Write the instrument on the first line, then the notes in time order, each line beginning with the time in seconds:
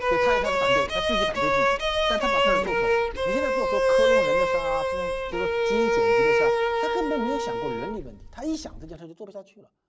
violin
0.00 B4
0.44 C#5
0.89 D#5
1.35 C#5
1.79 D#5
2.20 C#5
2.67 A#4
3.15 C5
5.31 A#4